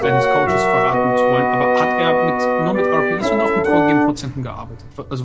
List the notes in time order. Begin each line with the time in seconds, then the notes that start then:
0.00 A#3 F#4 C#5 F#5
0.46 F#3 A#4 E5
0.91 B3 B4 D#5
2.74 G4 D5
3.19 C#4 E4 A4 E5
3.64 D4 F#5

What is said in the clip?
deines Coaches verraten zu wollen, aber hat er mit, nur mit RPEs und auch mit vorgegebenen Prozenten gearbeitet? Also